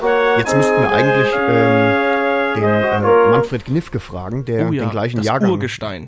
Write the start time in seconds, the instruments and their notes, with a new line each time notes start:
0.00 bassoon A#3, trombone F#4, clarinet C#5, trumpet F#5
0.44 bassoon C4, trombone D#4, clarinet G#4, trumpet G#5
0.86 bassoon G#3, trombone G#4, clarinet C5
1.31 bassoon C#4, clarinet C#5, trumpet F5
2.60 bassoon G#3, clarinet C5, trumpet D#5
2.81 trombone F#4
3.02 bassoon A#3, trombone F4, clarinet A#4, trumpet C#5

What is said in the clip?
Jetzt müssten wir eigentlich ähm, den äh, Manfred Gnifke fragen, der Oh ja, den gleichen Jahrgang, Urgestein.